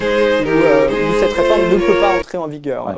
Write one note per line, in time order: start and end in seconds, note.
0.00 0.43 G#3
0.00 1.34 D#4
0.00 0.44 G#4
0.00 0.43 C5
0.43 0.88 D#3
0.43 0.89 G4
0.43 0.88 A#4
0.88 1.33 G#3
0.88 1.34 G#4
0.88 1.77 C5
1.34 1.77 A3
1.34 2.22 F4
1.34 1.79 C5
1.77 2.22 A#3
1.77 2.22 A#4
1.77 2.22 C#5